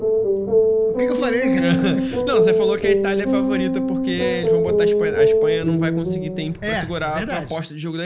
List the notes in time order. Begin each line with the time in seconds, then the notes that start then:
0.00 A3
0.23 G3
0.47 A3
0.94 B3
1.41 C4
2.12 B3
2.31 A3
2.81 G3
3.24 C4
4.18 B3
4.42 A3
4.66 G#3
5.13 A3
5.62 E3
6.04 F#3